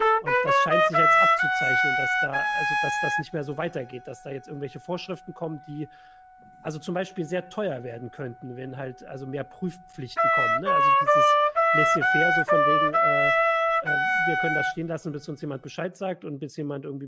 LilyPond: \new Staff \with { instrumentName = "trumpet" } { \time 4/4 \tempo 4 = 130 a'8 b'8 cis''8 dis''8 e''4 fis''4~ | fis''4 gis''2 fis''4~ | fis''1~ | fis''1~ |
fis''1~ | fis''2 e''4 cis''4 | d''4 e''4 fis''4 d''4 | e''2 fis''2 | }